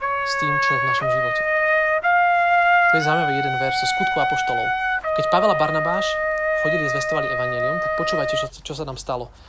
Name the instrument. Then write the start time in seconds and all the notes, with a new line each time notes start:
trumpet
0.00 C#5
1.01 D#5
2.02 F5
3.00 F#5
5.02 D#5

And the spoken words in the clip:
s tým, čo je v našom živote. To je zaujímavý jeden verš zo skutku apoštolov. Keď Pavel a Barnabáš chodili a zvestovali evanelium, tak počúvajte, čo, čo sa tam stalo.